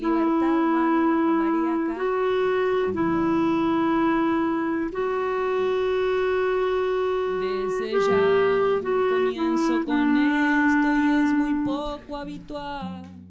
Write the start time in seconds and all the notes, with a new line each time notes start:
0.00 E4
1.96 F#4
2.93 E4
4.92 F#4
7.90 G4
8.82 F#4
9.35 E4
9.86 D4